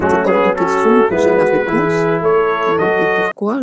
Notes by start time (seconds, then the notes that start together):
0.00 F#3 A3 C#4 F#4
0.26 B3 G#4
0.55 C#4 F#4 A4
0.83 A3
1.10 G#3 B3 E4 B4
1.37 F#4
1.66 E3 E4 G#4
2.21 A3 A4 C#5
2.78 F#3 F#4 D#5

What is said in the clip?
était hors de question que j'ai la réponse. Euh, et pourquoi